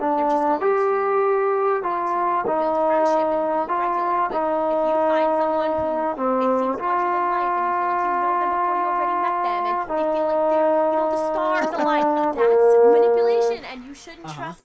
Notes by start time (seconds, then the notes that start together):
0.00 D4
0.60 G4
1.83 F4
2.46 D#4
3.68 F4
4.32 D#4
6.16 C4
6.78 F4
9.88 D#4
11.74 D4
12.35 A#3